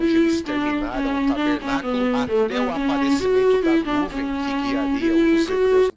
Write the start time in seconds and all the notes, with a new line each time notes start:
0.00 E4
0.45 D4
0.93 C#4
1.35 D4
1.61 C#4
1.82 B3
2.27 A3
2.50 B3
2.74 C#4
3.20 F#4
3.62 E4
3.84 D4
4.11 C#4
5.00 E4
5.48 F#4